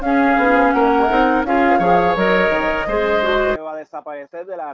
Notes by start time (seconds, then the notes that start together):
0.00 C#4 G#4 F5
0.36 B3
0.71 A#3 A#4 F#5
1.09 C4 D#4
1.43 C#4 F4 G#4 F5
1.79 F3 G#4 C#5
2.15 F#3 A#4 D#5
2.49 D#3
2.87 G#3 G#4 C5
3.23 F#4